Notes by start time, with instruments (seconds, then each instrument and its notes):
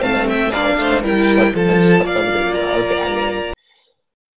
0.00 cello A3, viola C4, violin F5 A5
0.28 violin E5 G5
0.51 cello A#3, viola D4, violin D5 F5
0.77 cello A3, violin C5
1.02 cello G3, viola E4, violin A#4 G5
1.54 cello F3, viola F4, violin A4 A5
2.02 cello A#3, violin D5 F5
2.54 violin A#5